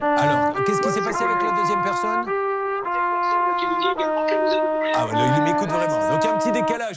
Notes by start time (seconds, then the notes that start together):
0.00 D4
0.54 G4
1.13 F4
2.26 G4
2.84 F4
3.96 D#4
5.10 D4
5.69 D#4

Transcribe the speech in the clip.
Alors, qu'est-ce qui Ouais, s'est passé avec la deuxième personne? Personne qui nous dit également qu'elle vous a donné. Ah, bah, là, il m'écoute vraiment. Donc, il y a un petit décalage.